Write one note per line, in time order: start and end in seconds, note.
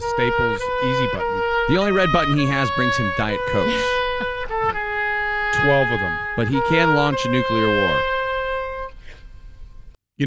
0.00 0.59 A#4
0.59 1.18 B4
1.18 1.78 A#4
1.80 2.36 D#5
2.36 3.25 C#5
3.28 4.47 B4
4.49 4.73 A4
4.73 6.51 G#4
6.53 7.11 A#4
7.11 8.89 C5